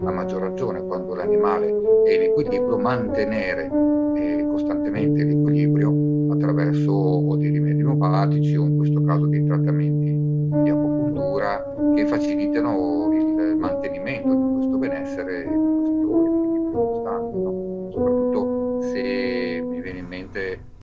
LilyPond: \new Staff \with { instrumentName = "tuba" } { \time 4/4 \tempo 4 = 97 fis2 gis4 a4 | b4 cis'4 d'2 | d1~ | d1~ |
d4 d'4 cis'4 d'4~ | d'4 dis'4 cis'4 c'4 | cis'4 dis'4 e'4 ais4 | fis4 b2. | }